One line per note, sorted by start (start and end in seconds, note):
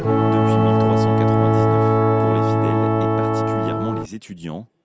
0.00 4.06 A2
0.00 4.04 C#4
0.00 4.06 E4
0.00 4.06 A4